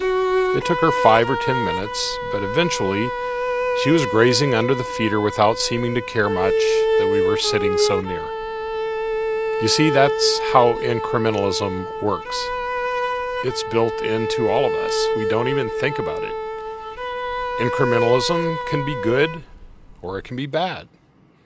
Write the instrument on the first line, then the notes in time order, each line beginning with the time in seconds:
violin
0.00 F#4
0.61 B4
1.22 A#4
1.83 B4
6.21 A4
7.42 G#4
8.04 A4
12.25 B4
13.48 A4
16.96 B4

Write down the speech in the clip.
It took her five or ten minutes, but eventually she was grazing under the feeder without seeming to care much that we were sitting so near. You see, that's how incrementalism works. It's built into all of us. We don't even think about it. Incrementalism can be good or it can be bad.